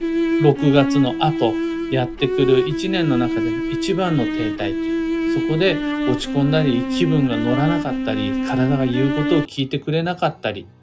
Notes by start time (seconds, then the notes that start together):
0.00 E4
0.55 C#4
1.07 E4
2.18 F#4
2.70 E4
4.02 D#4
4.60 E4
5.65 D4
6.23 C4
7.30 D4
7.86 C4
8.93 D4